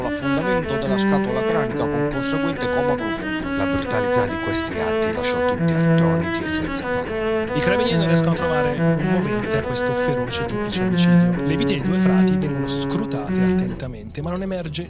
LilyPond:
\new Staff \with { instrumentName = "cello" } { \time 4/4 \tempo 4 = 140 d'8 cis'8 b8 a8 g4 a4 | d4 cis'4 b4 e'8 dis'8 | cis'4 b4 e'4 a4 | b4 e4. e'8 dis'8 cis'8 |
b8 a4 b4 e4 b8~ | b8 e8 fis8 gis8 a8 b4. | ais8 gis8 fis8 f4 cis4 fis8~ | fis4 cis2 fis4 | }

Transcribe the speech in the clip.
l'affondamento della scatola cranica con conseguente coma profondo. La brutalità di questi atti lasciò tutti attoniti e senza parole. I carabinieri non riescono a trovare un movente a questo feroce duplice omicidio. Le vite dei due frati vengono scrutate attentamente, ma non emerge